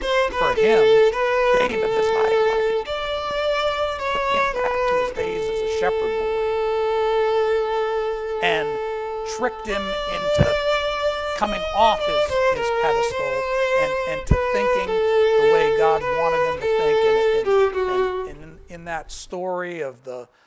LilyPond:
\new Staff \with { instrumentName = "violin" } { \time 4/4 \tempo 4 = 105 c''8 b'8 a'4 b'4 a'4~ | a'4 d''2 cis''4 | b'4 a'2.~ | a'1~ |
a'4 d''2. | dis''4 d''8 c''8 ais'4 c''4~ | c''4 b'4 a'2 | b'4 a'4. g'8 fis'4 | }